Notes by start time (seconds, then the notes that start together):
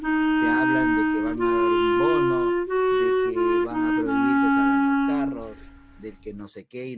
0.00 D#4
1.37 F4
2.66 F#4
3.32 F4
3.70 D#4
4.03 C#4